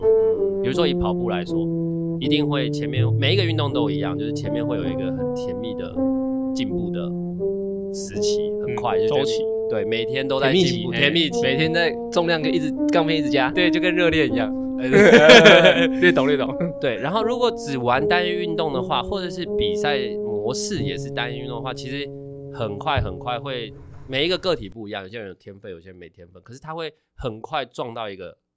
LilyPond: \new Staff \with { instrumentName = "tuba" } { \time 4/4 \tempo 4 = 81 a8 g8 f4 e4 d4 | a,4 d4 d'8 c'8 b4 | c'4 f4 g4 gis4 | a2~ a16 f4 ais8.~ |
ais8. c'8 d'4 dis'4 c'8.~ | c'16 ais4 c'4 cis'4 ais8.~ | ais16 gis4 fis4 gis4.~ gis16 | cis1 | }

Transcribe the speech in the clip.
嗯，比如说以跑步来说，一定会前面每一个运动都一样，就是前面会有一个很甜蜜的进步的时期，很快、嗯、就周期。对，每天都在进步，甜蜜期，每天在重量可以一直杠片一直加，对，就跟热恋一样。略懂略懂，对。然后如果只玩单一运动的话，或者是比赛模式也是单一运动的话，其实很快很快会每一个个体不一样，有些人有天分，有些人没天分，可是他会很快撞到一个